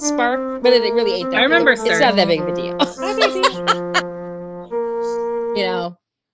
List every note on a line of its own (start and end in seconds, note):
0.00 0.29 D4
0.31 0.60 C4
0.62 1.19 A#3
1.19 1.48 C4
1.49 1.76 A#3
1.76 2.04 A3
2.04 2.33 G3
2.35 2.93 F3
2.96 3.51 C4
3.51 4.68 F3
4.69 5.84 A#3